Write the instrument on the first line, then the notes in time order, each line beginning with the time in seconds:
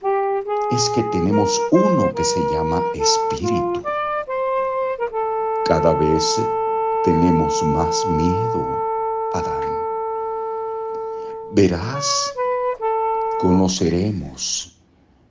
saxophone
0.01 G4
0.44 G#4
1.29 A#4
1.71 C5
2.13 A#4
2.96 A4
3.38 F4
3.83 D5
4.26 C5
4.98 A#4
5.10 A4
11.91 C#5
12.35 B4
12.79 A4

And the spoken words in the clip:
Es que tenemos uno que se llama espíritu. Cada vez tenemos más miedo, Adán. Verás, conoceremos.